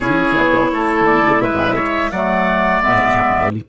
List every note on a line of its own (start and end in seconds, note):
0.00 0.36 C#4
0.00 2.12 E4
0.00 0.71 G#4
0.00 1.06 C#5
0.36 0.71 B3
0.71 1.42 A3
0.71 1.42 A4
1.06 1.41 D5
1.41 2.11 G#3
1.41 1.75 B4
1.41 2.11 E5
1.75 2.10 C#5
2.11 2.80 F#3
2.11 2.82 A3
2.11 3.50 D5
2.11 2.81 F#5
2.80 3.50 G#3
2.80 3.50 B3
2.80 3.50 E5